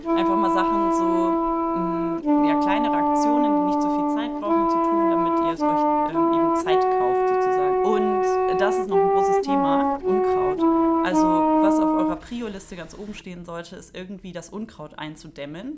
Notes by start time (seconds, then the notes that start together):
0.00 E4
2.20 D4
4.42 E4
5.56 D4
6.10 E4
6.63 F#4
8.86 G4
9.42 C#4
10.00 F#4
10.55 E4
11.08 D#4